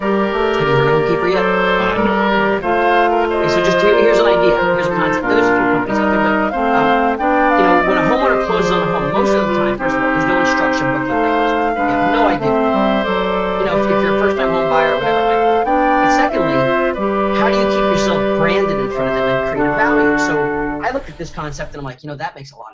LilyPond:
<<
  \new Staff \with { instrumentName = "flute" } { \time 4/4 \tempo 4 = 92 d''1 | f''4 dis''4 d''4 c''4 | ais'4 dis''4 f''4 g''8 f''8 | dis''4 d''2 c''4~ |
c''4 f''2 e''4 | d''2 e''4 f''4 | g''4 e''4 d''2~ | d''4 e''4 a'2 | }
  \new Staff \with { instrumentName = "oboe" } { \time 4/4 ais'2 c''4 ais'4 | c''8. ais'16 c''4. ais'4 a'8 | f'4 ais'4 c''4 d''4~ | d''8 c''4. b'4 g'4~ |
g'4 c''4 b'4 c''4~ | c''4 b'4 c''2 | d''4 c''4 b'2~ | b'4 c''4 fis'2 | }
  \new Staff \with { instrumentName = "clarinet" } { \time 4/4 g'2 a'4. g'8 | f'2.~ f'8 dis'8 | d'4 dis'4 c'4 d'4 | dis'8 g'8 gis'4 g'8 f'8 dis'4~ |
dis'2 d'4 c'4 | a'4 g'2 a'4 | d'4 e'8 f'8 g'2~ | g'2 d'2 | }
  \new Staff \with { instrumentName = "bassoon" } { \time 4/4 g8 a8 ais4 fis4 g4 | a4. f8 ais4 f4 | ais,4 g4 a4 b4 | c'4 f4 g4 c'4~ |
c'4 a4 gis4 a8 g8 | fis4 g4 c'8 b8 a4 | b4 c'4 g2~ | g4 c4 d2 | }
>>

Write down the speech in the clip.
Have you heard of Homekeeper yet? Uh, no, no, I haven't. Okay, so just here, here's an idea. Here's a concept. And there's a few companies out there, but um, you know, when a homeowner closes on a home, most of the time, first of all, there's no instruction booklet that goes with it. You have no idea what to do with it. You know, if, if you're a first-time home buyer, or whatever it might be. But secondly, how do you keep yourself branded in front of them and create a value? So I looked at this concept and I'm like, you know, that makes a lot